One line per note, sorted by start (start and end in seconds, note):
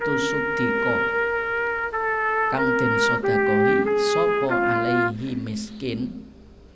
0.00 1.92 A#4
1.92 2.57 A4
2.57 3.22 A#4
3.23 3.85 G4
3.85 4.49 G#4
4.50 5.14 F4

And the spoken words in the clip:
tusudika kang den sapa alaihi miskin